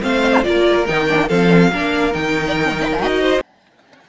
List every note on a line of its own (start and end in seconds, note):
0.00 0.45 A3
0.00 0.43 C4
0.00 0.46 C5
0.00 0.43 F5
0.43 0.88 A#3
0.43 0.85 F4
0.43 1.27 A#4
0.43 0.85 D5
0.86 1.30 D#3
0.86 1.07 D#4
0.86 1.28 G5
1.07 1.28 D4
1.27 1.71 F3
1.27 1.72 C4
1.27 1.70 A4
1.27 2.13 F5
1.71 2.14 A#3
1.71 2.12 D4
1.71 3.21 A#4
2.12 2.97 D#3
2.12 2.97 D#4
2.12 2.98 G5
2.97 3.40 D#4
2.97 3.40 F#4
2.97 3.41 D#5
3.21 3.41 C5